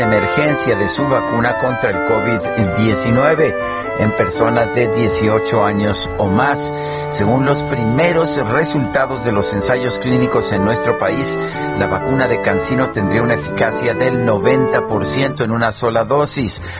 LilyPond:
<<
  \new Staff \with { instrumentName = "trumpet" } { \time 4/4 \tempo 4 = 125 f''4 g''8 a''8 ais''4 a''8 g''8 | f''4 g''8 f''8 e''4 d''4 | e''4 fis''4 e''2~ | e''4 fis''2.~ |
fis''1 | e''2 d''4 e''4 | fis''4 e''2 d''4 | b'2 cis''4 d''4 | }
  \new Staff \with { instrumentName = "horn" } { \time 4/4 c''2 d''4 e''4 | d''2 c''4 d''4 | a'1~ | a'1~ |
a'2. b'4~ | b'4 a'2 g'4 | fis'4 b'4 a'8 e'8 fis'4 | d'4 g'2 fis'4 | }
  \new Staff \with { instrumentName = "trombone" } { \time 4/4 a'4 g'4 f'4 e'4 | a'4 g'2~ g'8 f'8 | e'4 d'4 cis'2~ | cis'4 d'2.~ |
d'1~ | d'4 cis'4 d'4 cis'4 | d'2 cis'4 a4 | g8 a8 b4 a2 | }
  \new Staff \with { instrumentName = "tuba" } { \time 4/4 f'4 e'4 d'4 cis'4 | d'8 c'8 b4 c'4 b4 | cis'4 d'4 a2~ | a4 d2.~ |
d4 d'4. cis'8 b8 a8 | g4 a8 g8 fis4 e4 | d4 g4 a4 d4 | g8 fis8 e4 a4 d4 | }
>>